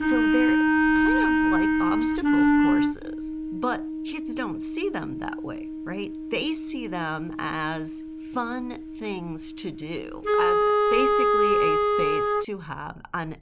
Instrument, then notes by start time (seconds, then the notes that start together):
clarinet
0.00 D#4
2.21 D4
2.94 D#4
10.24 G#4